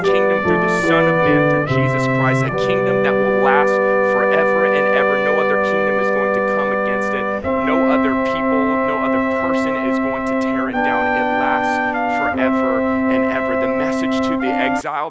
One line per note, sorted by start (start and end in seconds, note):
0.00 0.41 G3
0.00 0.42 B3
0.00 14.81 G4
0.00 1.66 D5
0.42 0.80 F3
0.42 0.83 A3
0.80 1.22 E3
0.80 1.65 B3
1.24 1.65 D3
1.65 2.50 C3
1.65 2.48 C4
1.65 2.47 E5
2.47 7.43 G3
2.47 7.42 B3
2.47 7.41 D5
7.42 10.71 C4
7.42 10.71 E5
10.71 12.32 B3
10.71 12.36 D4
10.71 11.93 G5
11.93 12.35 F5
12.32 14.79 C4
12.32 14.39 E5
12.39 14.43 C4
14.39 14.81 D4
14.39 14.80 F5